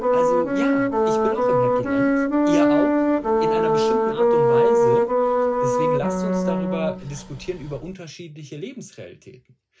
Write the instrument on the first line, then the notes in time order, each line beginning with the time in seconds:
bassoon
0.00 B3
0.44 C#4
0.90 A3
1.34 B3
1.83 C#4
2.29 D4
3.23 A3
4.15 A#3
5.06 B3
6.01 F#3